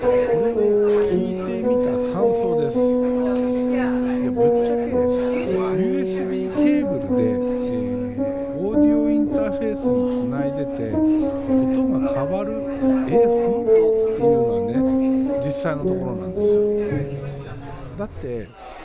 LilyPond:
\new Staff \with { instrumentName = "tuba" } { \time 4/4 \tempo 4 = 110 b8 ais8 gis4 fis4 b4 | ais4 b2. | ais4 b4 fis2 | d'8 cis'8 b2 cis'4 |
d'4 cis'4 b4 cis'4 | dis'8 cis'8 c'4 cis'4. c'8 | ais4 a4 ais4 c'4 | cis'4 fis4 gis4 cis4 | }